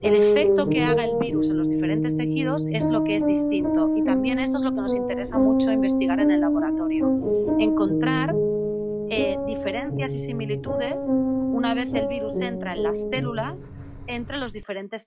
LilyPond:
\new Staff \with { instrumentName = "tuba" } { \time 4/4 \tempo 4 = 141 gis4 g8 dis8 ais4 dis4~ | dis2~ dis8 dis'4 d'8~ | d'8 dis'4 c'2 b8~ | b8 c'2 d'4 dis'8~ |
dis'8 c'8 gis8 dis'4 dis4 gis8~ | gis4. cis'4.~ cis'16 cis8.~ | cis4 cis'4 c'2 | cis'4 fis4 gis4 cis4 | }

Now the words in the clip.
El efecto que haga el virus en los diferentes tejidos es lo que es distinto. Y también esto es lo que nos interesa mucho investigar en el laboratorio. Encontrar eh, diferencias y similitudes una vez el virus entra en las células entre los diferentes